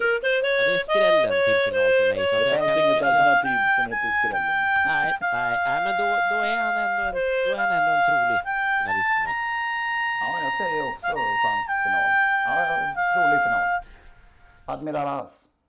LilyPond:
\new Staff \with { instrumentName = "clarinet" } { \time 4/4 \tempo 4 = 139 ais'8 c''8 cis''4 dis''4 cis''4 | c''4 cis''4 dis''4 f''4 | g''4 gis''4 g''2 | f''1~ |
f''8 c''4 f''2 g''8~ | g''8 a''4 ais''2~ ais''8~ | ais''4. f''16 ais''4~ ais''16 g''4~ | g''2 f''2 | }